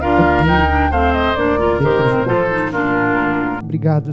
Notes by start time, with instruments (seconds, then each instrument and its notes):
0.00 bassoon D4, clarinet F4, oboe A#4, flute F5
0.45 bassoon D#4, clarinet D#4, flute G5
0.69 clarinet D4
0.91 bassoon A3, clarinet C4, oboe C5, flute F5
1.13 flute D#5
1.35 bassoon A#3, clarinet D4, flute D5
1.58 clarinet F4, oboe A#4
1.82 bassoon D#3, clarinet G4, flute C5
2.06 clarinet C4
2.25 bassoon F3, clarinet F4, oboe A4
2.50 clarinet D#4
2.71 bassoon A#2, clarinet D4, oboe F4, flute A#4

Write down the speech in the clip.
alguém dentre os mortos. Obrigado,